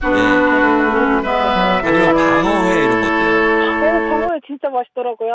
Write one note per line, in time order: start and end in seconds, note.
0.01 0.61 B3
0.01 0.91 D4
0.01 1.22 F#4
0.01 1.24 B4
0.61 1.22 A3
0.91 1.21 C#4
1.22 1.54 G#3
1.22 1.82 B3
1.22 1.83 B4
1.22 2.13 E5
1.54 1.82 F#3
1.82 2.43 E3
1.82 4.27 E4
1.82 2.13 A4
2.13 2.44 G#4
2.13 2.44 D5
2.43 4.27 A3
2.43 4.27 A4
2.43 4.29 C#5